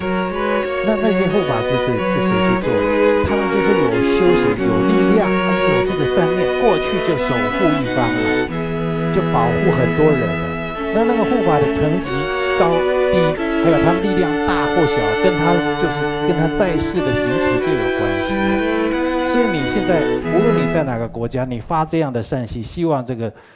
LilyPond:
<<
  \new Staff \with { instrumentName = "violin" } { \time 4/4 \tempo 4 = 92 cis''2 dis''4 cis''4 | b'4 ais'4 gis'4 fis'4 | cis''4 dis''2 e''4 | fis''4 e''2.~ |
e''2~ e''8 fis''4 d''8~ | d''8 e''4 fis''2~ fis''8~ | fis''2 a''4 g''4~ | g''4 fis''2 e''4 | }
  \new Staff \with { instrumentName = "violin" } { \time 4/4 ais'8 b'8 cis''4. b'4 ais'8 | gis'4 fis'4 f'4 cis'4 | ais'4 b'2.~ | b'8 a'8 gis'2.~ |
gis'8 a'2 cis''4 b'8~ | b'8 a'2.~ a'8~ | a'2 d''8 c''8 b'4~ | b'2~ b'8 a'8 gis'4 | }
  \new Staff \with { instrumentName = "viola" } { \time 4/4 fis'2.~ fis'8. e'16 | dis'4 cis'4. b8 ais4 | fis'2. b8 cis'8 | dis'4 b2.~ |
b8 cis'2 fis'4.~ | fis'8 e'4 d'2~ d'8~ | d'4. e'8 fis'2 | e'2 dis'4 b4 | }
  \new Staff \with { instrumentName = "cello" } { \time 4/4 fis8 gis8 ais8 fis8 b4 fis4 | gis4 ais8 b8 cis'8 cis8 fis4~ | fis4 b4. a8 b4 | b,4 e2.~ |
e8 a2 ais4 b8~ | b8 cis'4 d'2 d8~ | d2 d'4 e'4 | g8 a8 b4 b,4 e4 | }
>>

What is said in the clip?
那那些护法是谁？是谁去做的？他们就是有修行、有力量，啊，又有这个善念，过去就守护一方了，就保护很多人了。那那个护法的层级高低，还有他力量大或小，跟他就是跟他在世的行持就有关系啊。所以你现在无论你在哪个国家，你发这样的善心，希望这个